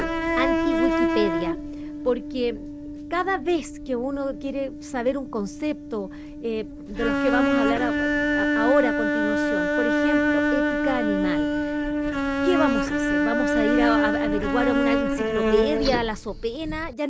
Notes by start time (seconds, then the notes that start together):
0.00 E4
1.52 D4
7.01 C#4
7.77 D4
12.12 C#4
12.88 D4
14.43 C#4
15.17 A3